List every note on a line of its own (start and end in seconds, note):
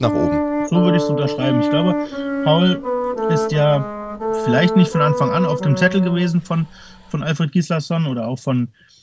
0.00 0.70 D4
0.70 1.38 D3
1.38 2.08 D4
2.10 2.79 C#4
2.82 3.14 B3
3.14 3.49 A3
3.51 4.18 G#3
4.18 4.88 A3
4.90 5.58 B3
5.58 6.28 F#3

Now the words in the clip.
nach oben. So würde ich es unterschreiben. Ich glaube, Paul ist ja vielleicht nicht von Anfang an auf dem Zettel gewesen von von Alfred Gislason oder auch von,